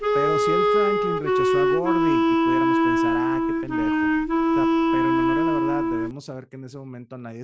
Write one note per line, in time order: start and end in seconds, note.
0.00 1.22 G#4
1.23 1.82 F#4
1.82 3.65 E4
3.66 4.26 D#4
4.26 6.10 E4